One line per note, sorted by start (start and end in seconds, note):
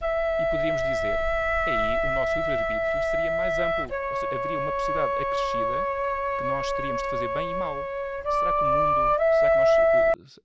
0.01 3.88 E5
3.89 8.23 C#5
8.23 9.18 D5
9.18 10.14 E5